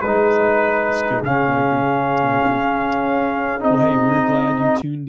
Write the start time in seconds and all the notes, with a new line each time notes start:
0.00 G#3 D#4 G#4 B4
1.22 C#3 C#4 F5
2.44 C#4
3.60 C4 D#4 D#5